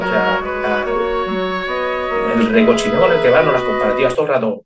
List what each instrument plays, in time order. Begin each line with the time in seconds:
0.00 bassoon F#3, clarinet F#4, oboe A#4, flute C#5
0.40 bassoon G#3, oboe B4
0.84 bassoon A#3, oboe C#5
1.25 bassoon F#3
1.66 bassoon B3, flute D#5
2.09 bassoon A#3
2.46 bassoon G#3, clarinet G#4, oboe B4, flute E5
2.91 bassoon A#3
3.31 bassoon B3, clarinet F#4, flute D#5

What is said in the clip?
O sea, el recochineo con el que van o las comparativas todo el rato.